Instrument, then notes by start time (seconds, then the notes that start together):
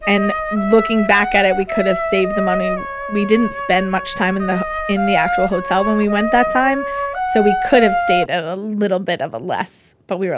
flute
0.01 D#5
0.56 E5
1.08 F#5
1.67 E5
2.22 D#5
2.76 C#5
4.39 D#5
4.95 F5
5.50 C#5
6.06 D#5
6.62 C#5
7.14 F#5
7.70 F5